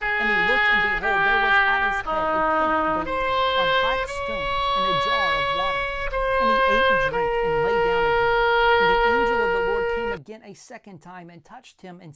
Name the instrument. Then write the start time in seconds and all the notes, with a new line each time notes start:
oboe
0.00 G#4
1.01 G4
2.05 D#4
3.05 C5
4.07 C#5
6.11 C5
7.11 A#4